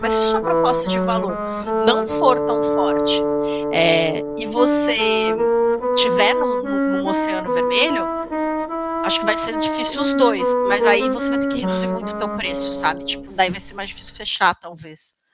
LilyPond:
\new Staff \with { instrumentName = "bassoon" } { \time 4/4 \tempo 4 = 145 a4 e4 fis4 gis4 | a4 d2.~ | d2. d'4 | a4 ais4 b2 |
cis'4 dis'4 b4 e'4 | dis'4 e'2 dis'4 | cis'4 b4 ais8 c'8 cis'4 | fis4 gis4 cis2 | }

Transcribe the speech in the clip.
Mas se sua proposta de valor não for tão forte é, e você tiver num, num, oceano vermelho, acho que vai ser difícil os dois. Mas aí você vai ter que reduzir muito o teu preço, sabe? Tipo, daí vai ser mais difícil fechar, talvez.